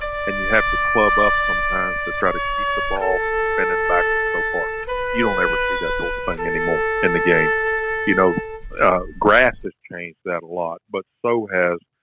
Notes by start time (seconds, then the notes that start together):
0.00 D5
2.24 C#5
3.00 A4
4.87 B4
6.37 A4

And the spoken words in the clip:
And you have to club up sometimes to try to keep the ball from spinning backwards so far. You don't ever see that sort of thing anymore in the game. You know, uh, grass has changed that a lot, but so has